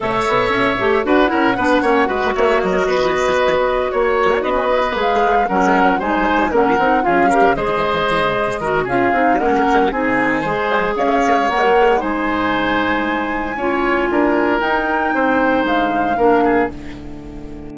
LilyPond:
<<
  \new Staff \with { instrumentName = "flute" } { \time 4/4 \tempo 4 = 115 e''2 fis''2~ | fis''8 e''8 dis''2~ dis''8 cis''8~ | cis''8 dis''4 f''4 fis''4 gis''8~ | gis''8 fis''4 f''4 dis''4.~ |
dis''4 f''4 fis''4 gis''4~ | gis''4 f''4 fis''4 gis''4~ | gis''1 | g''2 f''2 | }
  \new Staff \with { instrumentName = "oboe" } { \time 4/4 cis''2 b'8 ais'8 b'8 cis''8 | b'8 cis''8 ais'8 b'2 cis''8~ | cis''8 b'2 ais'4 c''8~ | c''8 ais'4 gis'8 ais'8 c''4.~ |
c''8 ais'8 gis'4 ais'4 gis'4 | c''4 cis''2 c''4~ | c''2 cis''4 ais'4~ | ais'4 c''2 ais'8 gis'8 | }
  \new Staff \with { instrumentName = "clarinet" } { \time 4/4 a'4. g'8 fis'8 e'8 d'8 cis'8 | fis'1~ | fis'4. gis'4 cis'4 dis'8~ | dis'8 cis'8 dis'8 f'8 g'8 gis'4.~ |
gis'8 fis'8 f'8 dis'8 cis'4 dis'4 | gis'2 ais'4 dis'4~ | dis'2 f'2 | dis'2. d'4 | }
  \new Staff \with { instrumentName = "bassoon" } { \time 4/4 a8 b8 cis'8 a8 d'8 cis'8 b8 ais8 | gis8 ais8 fis8 b2 ais8~ | ais8 b4 gis4 fis4 gis8~ | gis8 ais8 c'8 cis'4 gis4.~ |
gis4 cis'8 c'8 ais4 c'4 | gis4 cis'4 ais4 gis4~ | gis2 cis'4 d'4 | dis'4 c'4 gis4 ais4 | }
>>